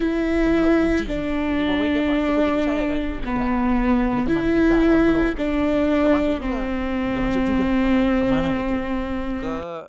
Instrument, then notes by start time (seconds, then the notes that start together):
viola
0.00 E4
1.07 D4
3.24 B3
4.28 E4
5.37 D4
6.40 C4